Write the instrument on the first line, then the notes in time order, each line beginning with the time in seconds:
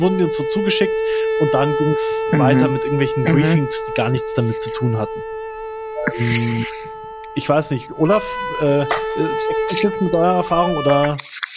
violin
0.00 A4
8.04 B4
8.64 A4
10.50 D5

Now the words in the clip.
wurden die uns so zugeschickt und dann ging es Mhm. weiter mit irgendwelchen Mhm. Briefings, die gar nichts damit zu tun hatten. Ähm, ich weiß nicht, Olaf, äh, äh, sich das mit deiner Erfahrung oder